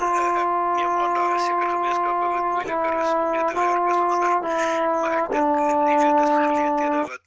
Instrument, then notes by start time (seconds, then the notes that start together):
trombone
0.00 F4
2.66 E4
3.54 F4
4.42 E4
5.31 D4